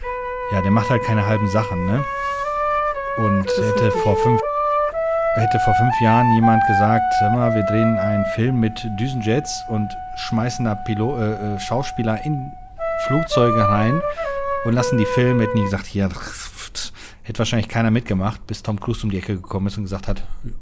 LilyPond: \new Staff \with { instrumentName = "flute" } { \time 4/4 \tempo 4 = 122 b'1 | cis''4 d''4 cis''4 b'4 | a'4 d''4 e''4 fis''4 | a''4 g''4 fis''4 e''4~ |
e''4 fis''2.~ | fis''1~ | fis''2 e''4 d''4 | cis''8 d''16 e''16 cis''4 b'2 | }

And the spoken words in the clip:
ja, der macht halt keine halben Sachen, ne? Und hätte vor fünf hätte vor fünf Jahren jemand gesagt, hör mal, wir drehen einen Film mit Düsenjets und schmeißen da Pilo äh, äh Schauspieler in Flugzeuge rein und lassen die Filme, hätten die gesagt, ja, hätte wahrscheinlich keiner mitgemacht, bis Tom Cruise um die Ecke gekommen ist und gesagt hat,